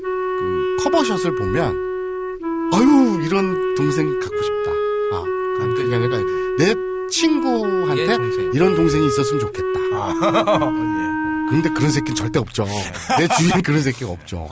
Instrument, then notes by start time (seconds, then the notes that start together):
clarinet
0.00 F#4
2.39 E4
3.32 F#4
4.28 G#4
5.21 F#4
7.16 E4
7.59 F#4
8.56 G#4
9.52 F#4
10.02 E4
10.46 D#4